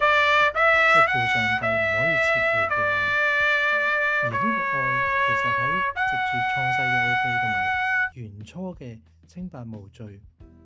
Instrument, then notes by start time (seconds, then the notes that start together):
trumpet
0.00 D5
0.55 E5
1.07 F#5
1.62 E5
2.69 D5
4.32 C#5
5.95 F#5